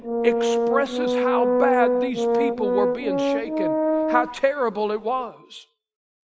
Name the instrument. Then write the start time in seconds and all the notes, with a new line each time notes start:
horn
0.00 A#3
0.86 B3
2.13 A#3
2.55 B3
2.99 C#4
3.42 D#4